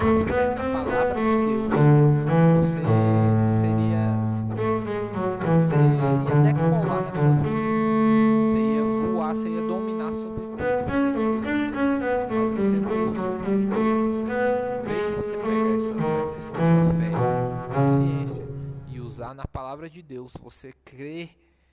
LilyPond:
\new Staff \with { instrumentName = "double bass" } { \time 4/4 \tempo 4 = 105 a8 b8 c'8 b8 a4 d4 | e4 a,2. | a8 gis8 fis8 e8 d8 cis8 d8 e8 | fis8 d8 a2.~ |
a2~ a8 b8 cis'8 a8 | d'8 cis'8 b8 a8 g8 a8 fis8 g8 | a4 b4 gis4 a4 | dis4 e4 b,4 cis4 | }